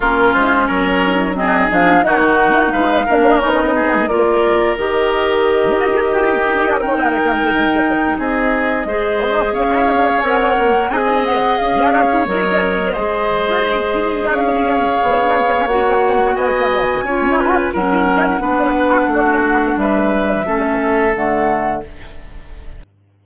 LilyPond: <<
  \new Staff \with { instrumentName = "flute" } { \time 4/4 \tempo 4 = 88 ais'8 c''8 cis''4 dis''8 f''8 fis''4 | f''4 dis''4 d''4 dis''4~ | dis''2 g''2 | dis''2 f''4 fis''4 |
gis''8 fis''8 f''4 dis''2~ | dis''4 f''2 fis''4 | gis''2 fis''2~ | fis''4 e''2 fis''4 | }
  \new Staff \with { instrumentName = "oboe" } { \time 4/4 f'4 ais'4 gis'4 fis'4 | b'8 ais'4 gis'8 ais'2~ | ais'4 g'4 ais'2 | gis'4 c''4 cis''2 |
dis''4. cis''4. c''4~ | c''4 cis''2. | dis''4 cis''8 b'8 ais'4 b'4 | fis'4 b'4 a'2 | }
  \new Staff \with { instrumentName = "clarinet" } { \time 4/4 cis'2 c'8 d'8 dis'4~ | dis'8 d'8 dis'4 f'4 g'4~ | g'2 dis'2~ | dis'4 gis'2 ais'4 |
gis'2 ais'4 gis'4~ | gis'2. fis'4~ | fis'4 f'4 cis'4 d'4~ | d'2 cis'4 a4 | }
  \new Staff \with { instrumentName = "bassoon" } { \time 4/4 ais8 gis8 fis4. f8 dis4 | gis8 ais8 b4 ais4 dis4~ | dis2. dis'4 | c'4 gis4 cis'4 c'8 ais8 |
c'4 cis'4 fis4 gis4~ | gis4 cis'4 b4 ais4 | b4 cis'4 fis4 b4 | a4 g4 a4 d4 | }
>>